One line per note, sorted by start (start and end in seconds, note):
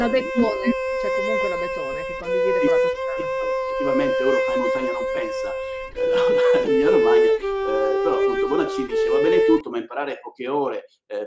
0.00 2.22 C5
2.24 2.95 B4
2.95 5.91 C5
5.96 6.66 B4
6.66 7.40 A4
7.41 8.89 G4
8.89 9.61 A4